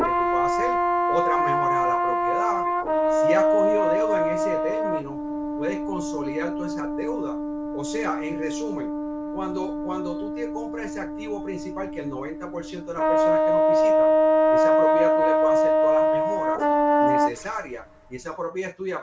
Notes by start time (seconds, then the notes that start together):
0.00 F4
2.86 D#4
5.02 D4
12.97 D#4
16.59 D4